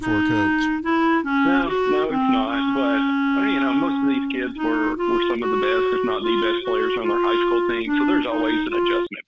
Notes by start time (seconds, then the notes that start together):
0.01 D#4
0.82 E4
1.23 C#4
1.66 F#4
2.08 C4
2.46 C#4
4.55 D#4
4.96 F4
5.39 F#4
6.20 F4
6.61 F#4
7.01 F4
7.84 D4
8.27 D#4
8.68 F4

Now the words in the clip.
for a coach. No, no, it's not. But you know, most of these kids were were some of the best, if not the best players on their high school team. So there's always an adjustment